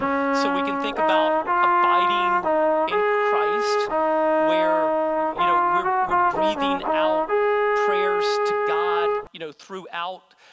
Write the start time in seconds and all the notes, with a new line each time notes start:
0.00 C#4
0.96 D#4
1.46 F4
2.43 D#4
2.90 G#4
3.89 D#4
5.37 F4
5.83 F#4
6.10 F4
6.35 D#4
6.56 C#4
6.86 D#4
7.28 G#4